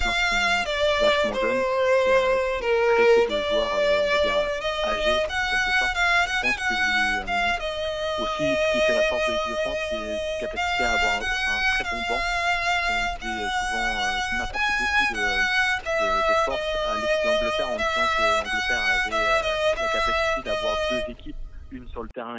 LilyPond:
\new Staff \with { instrumentName = "violin" } { \time 4/4 \tempo 4 = 91 f''4 d''4 c''2 | ais'4 d''2 dis''4 | fis''4 f''8 fis''16 gis''16 fis''4 f''8 dis''8~ | dis''1 |
f''4 fis''4 f''2 | fis''2 gis''4 fis''4 | e''4 dis''2 e''4 | fis''4 e''8 dis''8 e''4 dis''4 | }